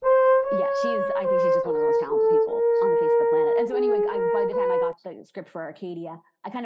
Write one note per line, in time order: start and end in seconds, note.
0.02 0.43 C5
0.43 1.23 C#5
1.23 1.65 C5
1.65 2.06 A#4
2.08 2.48 A4
2.48 3.70 A#4
3.70 4.11 G#4
4.11 4.52 A#4
4.52 4.93 B4